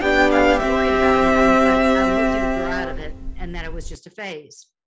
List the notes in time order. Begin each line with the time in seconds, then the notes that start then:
0.00 B3 D4 G4 G5
0.31 F5
0.59 C4 E5